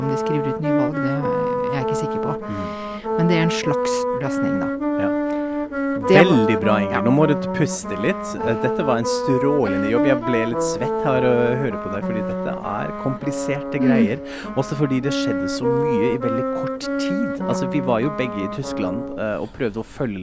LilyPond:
\new Staff \with { instrumentName = "bassoon" } { \time 4/4 \tempo 4 = 100 a4 d'8 cis'8 b4 a4 | gis4 a4 b4 cis'4 | d'4. cis'8 b8 a8 g4 | fis4 gis4 a4 b4 |
cis'8 d'8 e'8 e8 a4. gis8 | fis4 gis4 cis2 | gis4 cis'4 ais4 c'4 | cis'4 fis4 gis4 cis4 | }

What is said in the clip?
om de skriver ut nye valg, det er jeg ikke sikker på. Mm. Men det er en slags løsning, da. Ja. Var- Veldig bra, Ingrid. Ja. Nå må du puste litt. Eh, Dette var en strålende jobb. Jeg ble litt svett her å høre på deg, fordi dette er kompliserte Mm. greier. Også fordi det skjedde så mye i veldig kort tid. Altså, Vi var jo begge i Tyskland eh, og prøvde å følge